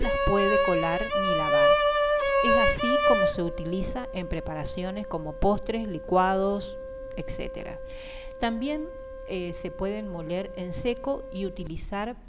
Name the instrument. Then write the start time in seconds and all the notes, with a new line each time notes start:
violin
0.02 C#5
1.10 D5
2.20 C#5
2.78 D5
3.33 C5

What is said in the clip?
las puede colar ni lavar. Es así como se utiliza en preparaciones como postres, licuados, etc. También eh, se pueden moler en seco y utilizar